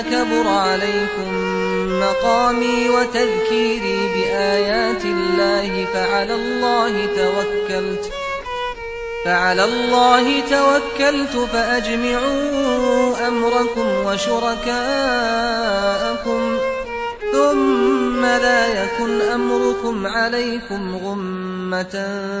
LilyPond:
\new Staff \with { instrumentName = "violin" } { \time 4/4 \tempo 4 = 96 dis'4 gis'4 ais'4 c''4 | ais'4 a'4 ais'4 gis'8 fis'8 | f'4 ais'4 gis'2~ | gis'4 cis''8 b'8 ais'2~ |
ais'2 dis''2 | d''8 c''8 ais'4 c''8 d''8 dis''4~ | dis''4 d''4 c''4 ais'8 gis'8 | g'4 c''4 ais'8 gis'8 g'4 | }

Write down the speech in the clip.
كبر عليكم مقامي وتذكيري بآيات الله فعلى الله توكلت فعلى الله توكلت فأجمعوا أمركم وشركاءكم ثم لا يكن أمركم عليكم غمة